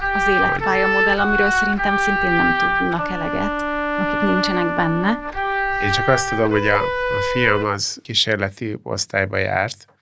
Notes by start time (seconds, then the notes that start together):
0.00 G4
0.60 A4
1.17 F#4
1.78 G4
2.97 D4
5.33 G4
6.49 B4